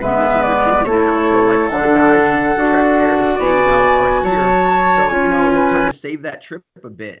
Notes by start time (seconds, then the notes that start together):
0.00 G#3 B3 B4 E5
0.42 D5
0.84 A3 E4 A4 C#5
1.70 D3 D4 F#5
2.56 D4 F#4
3.35 B3 D5 G#5
4.23 F#3 C#5 A5
5.08 C#4 F4 G#5
5.54 B4